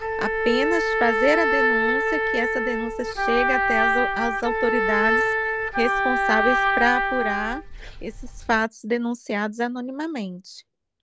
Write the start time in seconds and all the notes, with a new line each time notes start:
0.00 A4
3.15 G4
4.43 A4
5.73 G4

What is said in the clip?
Apenas fazer a denúncia, que essa denúncia chega até as, as autoridades responsáveis para apurar esses fatos denunciados anonimamente.